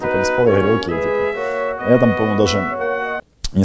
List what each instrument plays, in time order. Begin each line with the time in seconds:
0.00 tuba B3, trombone D#4, horn F#4, trumpet B4
0.46 tuba A#3, trombone C#4, trumpet C#5
0.88 tuba G#3, trombone G#4, horn B4, trumpet E5
1.33 tuba A#3, trombone F#4, horn C#5
1.78 tuba B3, horn B4, trumpet D#5
2.45 trumpet E5
2.67 horn C#5
2.78 tuba A#3, trumpet F#5
3.02 horn D#5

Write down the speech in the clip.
типа, не спал, я говорю, окей, типа. Я там, по-моему, даже не